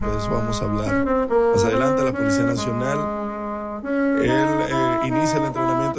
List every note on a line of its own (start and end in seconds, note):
0.01 0.85 G#3
0.85 1.05 C#4
1.05 1.26 C4
1.29 1.71 A#3
1.71 2.12 C4
2.12 2.55 C#4
2.56 3.82 G#3
3.82 4.25 C#4
4.26 4.68 D#4
4.69 5.09 E4
5.09 5.51 D#4
5.55 5.95 E4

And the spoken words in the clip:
que de eso vamos a hablar más adelante. La Policía Nacional, él eh, inicia el entrenamiento